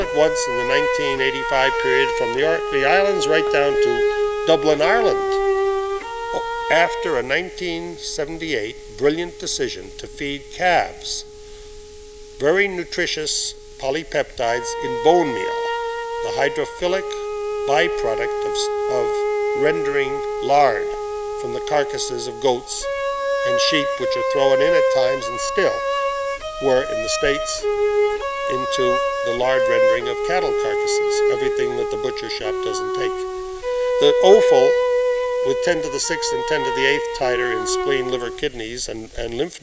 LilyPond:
\new Staff \with { instrumentName = "violin" } { \time 4/4 \tempo 4 = 50 b'4 ais'4 gis'2 | g'4 ais'4 gis'2~ | gis'1 | ais'2 gis'2~ |
gis'2. cis''4 | c''4 cis''4 dis''4 gis'8 cis''8~ | cis''8 c''8 gis'2 fis'4 | b'2 ais'4 fis'4 | }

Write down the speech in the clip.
at once in the 1985 period from the Orkney Islands right down to Dublin, Ireland, after a 1978 brilliant decision to feed calves very nutritious polypeptides in bone meal, the hydrophilic byproduct of, of rendering lard from the carcasses of goats and sheep, which are thrown in at times and still were in the States into the lard rendering of cattle carcasses, everything that the butcher shop doesn't take. The offal, with 10 to the 6th and 10 to the 8th titer in spleen, liver, kidneys, and, and lymph